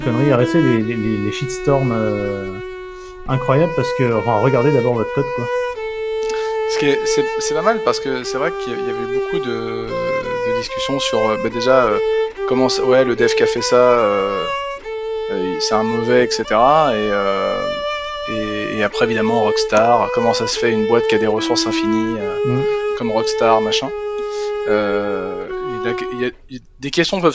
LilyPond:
\new Staff \with { instrumentName = "violin" } { \time 4/4 \tempo 4 = 73 dis'8 e'8 fis'2. | b'4 ais'4 b'4 a'4~ | a'2 g'2 | c''8 b'8 c''4 b'8 a'8 g'4 |
a'8 b'8 cis''4 a'2 | d''2. a'4 | b'4 a'4 e'4 gis'4 | a'4 gis'2 fis'4 | }